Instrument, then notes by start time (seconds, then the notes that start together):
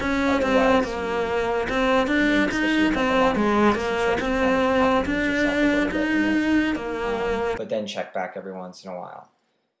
cello
0.00 C#4
0.41 C4
0.83 A#3
1.69 C4
2.07 D4
2.51 D#4
2.94 C4
3.35 G#3
3.75 A#3
4.20 C4
5.05 D4
5.91 D#4
6.75 A#3